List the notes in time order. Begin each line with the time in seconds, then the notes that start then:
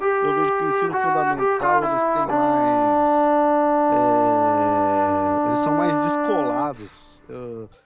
0.00 G4
0.92 F#4
1.38 G4
1.62 F4
1.82 E4
2.29 D4